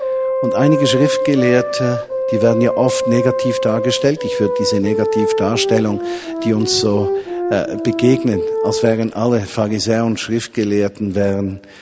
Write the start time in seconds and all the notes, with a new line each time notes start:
0.00 C5
1.34 D5
2.08 C5
4.15 B4
4.82 A4
5.50 G4
5.87 F4
6.23 E4
6.55 F#4
6.89 G4
7.25 F4
7.61 E4
8.30 A4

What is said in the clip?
Und einige Schriftgelehrte, die werden ja oft negativ dargestellt. Ich würde diese Negativdarstellung, die uns so äh, begegnen, als wären alle Pharisäer und Schriftgelehrten wären